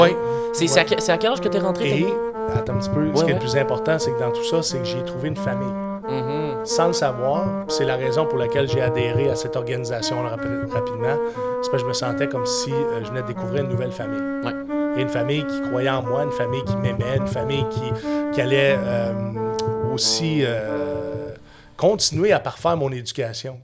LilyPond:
\new Staff \with { instrumentName = "bassoon" } { \time 4/4 \tempo 4 = 90 ais4 a4 f4 ais8 a8 | g4 a4 ais4 f4 | g4 a4 ais8 gis8 g8 dis8 | ais4 dis2 dis'8 cis'8 |
b8 ais8 b4 cis'8 b8 ais8 gis8 | fis4 cis'4 d'4 cis'4 | b4 g8 gis16 g16 a4 d'4 | g4 a4 a,4 d4 | }